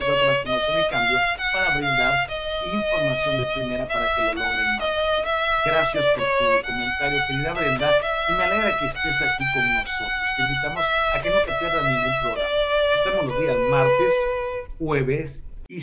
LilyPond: \new Staff \with { instrumentName = "violin" } { \time 4/4 \tempo 4 = 131 cis''4 dis''4 f''4 fis''4 | f''4 dis''2.~ | dis''8 e''4 fis''4 dis''4 e''8~ | e''4 d''8 cis''4 fis''4.~ |
fis''8 e''8 d''8 e''2 fis''8~ | fis''8 g''4 fis''2 e''8~ | e''8 d''8 e''2 d''4~ | d''4 b'2. | }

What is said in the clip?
es la transformación y cambio, para brindar información de primera para que lo logren más rápido. Gracias por tu comentario, querida Brenda, y me alegra que estés aquí con nosotros. Te invitamos a que no te pierdas ningún programa. Estamos los días martes, jueves y